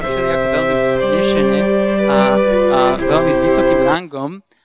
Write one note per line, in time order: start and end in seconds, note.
0.00 1.02 C3
0.00 2.46 G4
0.00 1.99 C5
0.00 0.98 E5
0.99 2.98 G3
0.99 2.96 D5
1.99 2.97 B4
2.46 2.95 F4
2.97 3.95 C3
2.97 3.95 E4
2.97 3.95 G4
2.97 3.95 C5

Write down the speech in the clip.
všelijako veľmi vznešene a, a veľmi s vysokým rangom